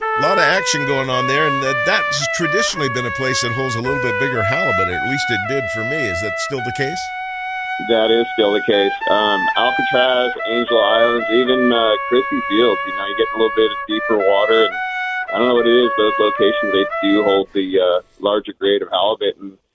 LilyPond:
\new Staff \with { instrumentName = "trumpet" } { \time 4/4 \tempo 4 = 110 a'4 b'4 cis''4 d''4 | e''8 d''8 cis''2 b'4 | e''4 fis''4 e''2 | fis''1 |
g''8 a''4 g''4 fis''8 e''8 d''8~ | d''8 e''8 d''8 cis''2~ cis''8~ | cis''4. d''8 e''4 fis''4 | e''8 d''8 cis''4 d''4 e''4 | }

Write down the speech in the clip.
A lot of action going on there. And uh, that's traditionally been a place that holds a little bit bigger halibut, or at least it did for me. Is that still the case? That is still the case. Um, Alcatraz, Angel Islands, even uh, Crissy Fields. You know, you get a little bit of deeper water, and I don't know what it is. Those locations they do hold the uh, larger grade of halibut, and